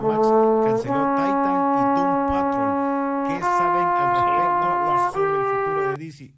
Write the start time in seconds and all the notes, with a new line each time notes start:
0.00 A3
0.83 C#4
3.41 F4
5.14 G4